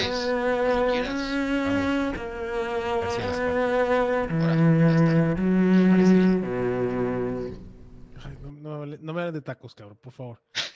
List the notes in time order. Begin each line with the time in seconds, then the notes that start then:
0.00 B3
1.05 C#4
2.16 A#3
3.21 B3
4.29 E3
5.36 F#3
6.42 B2